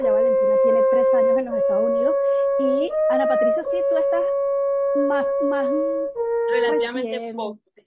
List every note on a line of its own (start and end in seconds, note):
0.00 1.45 C5
1.48 2.89 C#5
2.89 3.62 D#5
3.63 6.15 C#5
6.15 6.87 A#4